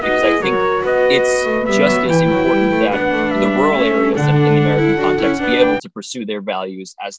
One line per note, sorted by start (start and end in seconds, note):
0.00 0.40 B3
0.00 0.21 D#4
0.00 0.21 F#4
0.00 0.42 D#5
0.21 0.41 E4
0.21 0.42 G#4
0.40 0.82 F#3
0.40 1.65 F#4
0.40 0.83 A#4
0.40 0.83 C#5
0.83 1.45 B3
0.83 3.73 B4
0.83 1.65 D#5
1.45 1.66 A3
1.65 1.86 G3
1.65 2.08 B3
1.65 2.07 E5
1.86 2.07 F#3
2.08 2.28 E3
2.08 2.91 E4
2.08 2.91 G5
2.30 2.49 F#3
2.49 2.70 G3
2.71 2.91 A3
2.92 3.12 B3
2.92 3.72 D4
2.92 3.30 F#5
3.12 3.32 A3
3.30 3.71 G3
3.30 4.13 E5
3.71 4.13 A3
3.71 4.14 C#4
3.71 5.39 A4
4.15 4.97 D3
4.15 4.77 D4
4.15 5.60 F#5
4.77 4.97 E4
4.97 5.18 D4
4.97 5.18 F#4
5.18 5.40 C#4
5.18 5.37 E4
5.37 5.80 B3
5.37 5.79 D4
5.37 5.80 B4
5.60 5.80 G5